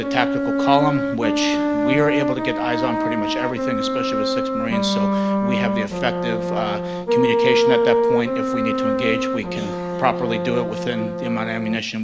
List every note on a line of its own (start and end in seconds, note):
0.00 1.18 C#4
1.20 2.36 D4
2.36 3.53 D#4
3.54 4.69 C4
4.69 5.87 G3
5.89 7.06 F3
7.06 8.23 A#3
8.23 9.41 C4
9.42 11.77 F3